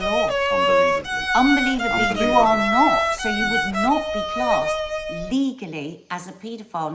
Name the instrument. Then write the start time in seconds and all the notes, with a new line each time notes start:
violin
0.00 D#5
0.29 C#5
1.04 F#5
1.79 F5
2.14 D#5
2.45 E5
3.18 F#5
3.74 E5
3.90 D#5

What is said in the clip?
law. Unbelievably. Unbelievably, you are Unbelievably. not. So you would not be classed legally as a paedophile.